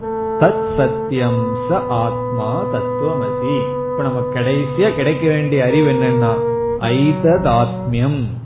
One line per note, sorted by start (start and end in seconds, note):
0.00 1.13 A3
1.13 5.66 B3
5.67 6.79 A#3
6.79 7.92 F#3